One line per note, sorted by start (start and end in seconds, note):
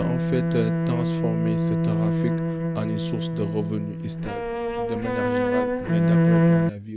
0.00 4.25 E3
4.26 5.03 A#3
5.03 5.84 B3
5.88 6.69 E3